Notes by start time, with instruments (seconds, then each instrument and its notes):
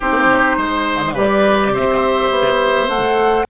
0.00 bassoon C4, clarinet D#4, oboe G4, flute C5
0.57 bassoon G#3, oboe C5
1.14 bassoon G3, clarinet G4, oboe B4, flute D5
1.73 bassoon C4, oboe C5, flute E5
2.30 bassoon B3
2.88 bassoon A3, clarinet A4, flute F#5